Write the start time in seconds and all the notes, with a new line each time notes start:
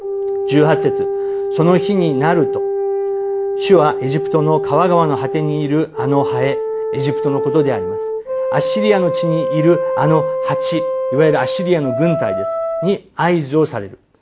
0.00 G4
5.94 A4
8.26 C5
11.81 E5